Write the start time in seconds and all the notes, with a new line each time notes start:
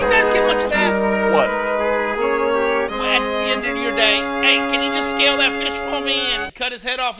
0.00 G#3 B3 D#4 G#4
0.72 G3 D#4 A#4
1.44 G#3 B4
1.79 G#4
2.16 A#3 C#4 C#5
2.53 G4
2.88 G#3 C4 G#4 D#5
3.62 C#3 C#4 F5
6.15 F#5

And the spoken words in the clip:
you guys get work much of that? what Well, at the end of your day, hey, can you just scale that fish for me and cut his head off?